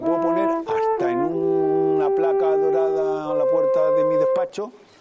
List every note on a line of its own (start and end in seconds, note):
0.01 0.65 E4
0.67 0.98 A4
0.98 1.30 F4
1.31 3.24 G4
3.25 4.50 C5